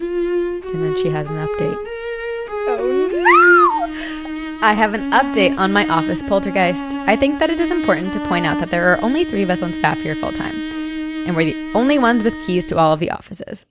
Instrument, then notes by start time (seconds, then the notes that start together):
viola
0.00 F4
0.62 F#4
1.25 G#4
1.85 A#4
2.47 G#4
2.78 F#4
3.10 F4
3.70 D#4
4.95 C#4
5.58 D#4
6.19 C#4
7.41 D#4
8.04 D4
8.66 D#4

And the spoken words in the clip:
And then she has an update. oh no! I have an update on my office poltergeist. I think that it is important to point out that there are only three of us on staff here full time. And we're the only ones with keys to all of the offices.